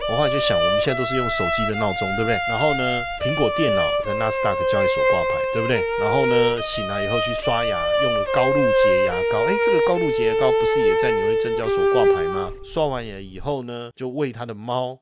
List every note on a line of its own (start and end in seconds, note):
0.00 0.85 D5
0.87 1.72 E5
1.72 3.20 F5
3.20 4.04 D5
4.04 5.71 C5
5.71 6.56 A#4
6.56 7.41 D#5
7.42 8.25 D5
8.25 9.09 C5
9.09 9.94 A#4
9.94 11.63 A4
11.63 12.48 G4